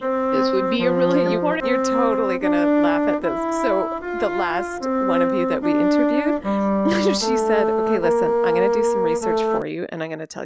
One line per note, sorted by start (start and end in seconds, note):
0.00 0.78 C4
0.78 1.58 F3
1.59 2.39 C4
2.41 3.21 D4
3.21 4.01 E4
4.01 4.80 F4
4.80 5.60 C4
5.60 6.40 D4
6.43 7.20 G3
7.20 8.00 A3
8.01 9.20 A#3
9.20 9.60 A3